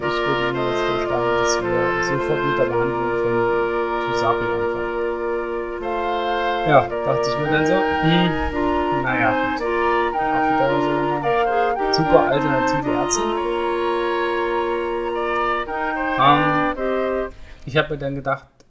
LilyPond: <<
  \new Staff \with { instrumentName = "flute" } { \time 4/4 \tempo 4 = 111 d''4 dis''4 d''4 c''4~ | c''4 d''2.~ | d''2~ d''8. f''4~ f''16~ | f''8. d''4 g''4. gis''8 ais''16~ |
ais''8. gis''4 ais''4 g''4 ais''16~ | ais''8. f''4 g''4 a''4 ais''16~ | ais''1~ | ais''4 g''2 dis''4 | }
  \new Staff \with { instrumentName = "oboe" } { \time 4/4 ais'4 c''4 ais'4 a'4 | c''4 ais'2.~ | ais'2~ ais'8. c''4~ c''16~ | c''8. ais'2.~ ais'16~ |
ais'8. c''4 d''4 ais'4~ ais'16~ | ais'8. d''8 c''8 ais'4 c''4 dis''16~ | dis''8. cis''2.~ cis''16 | d''4 ais'8 c''8 d''4 c''4 | }
  \new Staff \with { instrumentName = "clarinet" } { \time 4/4 f'1~ | f'1~ | f'1~ | f'4.~ f'16 dis'2 f'16~ |
f'8. dis'4 f'4 dis'4 f'16~ | f'8. ais'8 gis'8 g'8 f'8 dis'4 f'16~ | f'1~ | f'4 dis'4 d'4 g'4 | }
  \new Staff \with { instrumentName = "bassoon" } { \time 4/4 ais4 a4 ais4 f4 | a4 ais2.~ | ais2~ ais8. a4~ a16~ | a8. ais4 dis4 dis'4 d'16~ |
d'8. c'4 ais4 dis'4 d'16~ | d'8. ais4 dis'8 d'8 c'4 d'16~ | d'16 a8 ais2.~ ais16~ | ais4 dis'4 b4 c'4 | }
>>